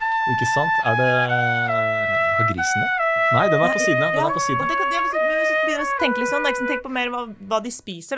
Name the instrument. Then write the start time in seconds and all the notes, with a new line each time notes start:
trumpet
0.00 A5
0.84 G#5
1.28 F#5
1.68 E5
2.57 F#5
2.98 E5
3.40 D#5
4.27 C#5
5.12 D#5
5.77 C#5
5.98 B4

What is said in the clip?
Ikke sant? Er det Har grisen det? Nei, den er på siden, ja. Den er på siden. det, kan- ja, hvis, du, men hvis du begynner å tenke litt sånn, da, tenk på mer hva, hva de spiser.